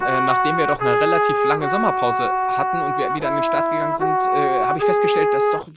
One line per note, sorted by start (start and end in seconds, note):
0.00 0.79 F#4
0.79 1.59 G#4
1.60 3.20 F#4
3.21 4.00 E4
4.00 4.79 F#4
4.79 5.59 G#4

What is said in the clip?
äh, nachdem wir doch eine relativ lange Sommerpause hatten und wir wieder an den Start gegangen sind, äh, habe ich festgestellt, dass doch